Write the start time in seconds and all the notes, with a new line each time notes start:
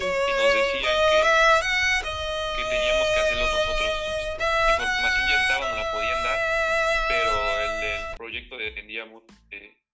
0.00 C#5
0.83 D#5
1.22 E5
1.61 F#5
2.03 D#5
4.39 E5
4.79 F#5
5.61 E5